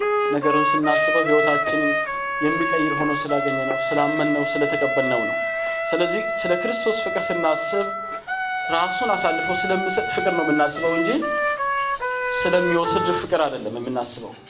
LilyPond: \new Staff \with { instrumentName = "trumpet" } { \time 4/4 \tempo 4 = 145 gis'4 cis''4 dis''4 e''4 | dis''4 cis''2. | e''1~ | e''1~ |
e''1 | fis''1~ | fis''2 e''4 d''4 | cis''4 b'2 a'4 | }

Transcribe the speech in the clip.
ነገሩን ስናስበው ሕይወታችንን የሚቀይር ሆኖ ስላገኘ ነው ስላመንነው ስለተቀበልነው ነው። ስለዚህ ስለ ክርስቶስ ፍቅር ስናስብ ራሱን አሳልፎ ስለሚሰጥ ፍቅር ነው የምናስበው እንጂ ስለሚወስድ ፍቅር አይደለም የምናስበው።